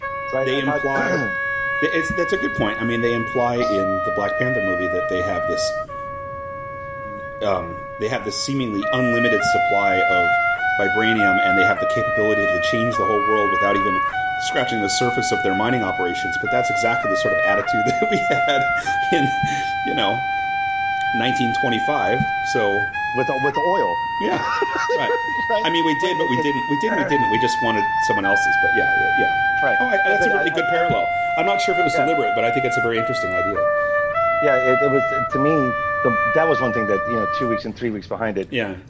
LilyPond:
\new Staff \with { instrumentName = "trumpet" } { \time 4/4 \tempo 4 = 51 cis''2. dis''4~ | dis''4 cis''2~ cis''8 dis''8 | f''4 fis''8 f''8 dis''4 cis''4 | fis''2 f''8 dis''8 f''4 |
g''2.~ g''8 gis''8 | ais''2. a''4 | g''2 f''2 | e''8 d''8 e''4 d''2 | }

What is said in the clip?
Right? They I thought- imply. It's, that's a good point. I mean, they imply in the Black Panther movie that they have this. Um, they have this seemingly unlimited supply of vibranium, and they have the capability to change the whole world without even scratching the surface of their mining operations. But that's exactly the sort of attitude that we had in, you know, 1925. So with with oil. yeah, right. Right. I mean, we did, but we didn't. We didn't. We didn't. We just wanted someone else's. But yeah, yeah. Right. Oh, I, that's a really I- good I- parallel. I'm not sure if it was Yeah. deliberate, but I think it's a very interesting idea. Yeah, it, it was to me. The, that was one thing that you know, two weeks and three weeks behind it. Yeah.